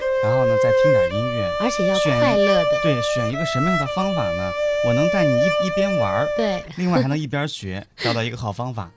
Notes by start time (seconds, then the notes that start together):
0.00 C5
1.10 D5
3.32 E5
3.85 D5